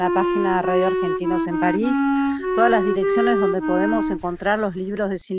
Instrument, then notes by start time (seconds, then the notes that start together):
clarinet
0.00 F4
0.59 F#4
1.20 E4
1.47 D#4
1.79 C#4
2.39 F#4
2.98 G4
3.56 D#4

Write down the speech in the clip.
la página de Radio Argentinos en París, todas las direcciones donde podemos encontrar los libros de sin